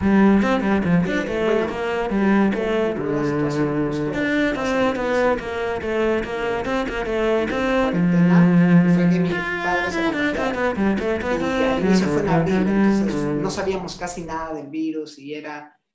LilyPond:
\new Staff \with { instrumentName = "cello" } { \time 4/4 \tempo 4 = 142 g4 c'8 g8 f8 d'8 a4 | ais4 g4 a4 d4~ | d4.~ d16 d'4 c'4 b16~ | b8. ais4 a4 ais4 c'16~ |
c'16 ais8 a4 c'4 f4~ f16~ | f2 f'4. e'8 | d'8 c'8 b8 g8 a8 b8 c'4 | fis8 d8 e8 fis8 g4 d4 | }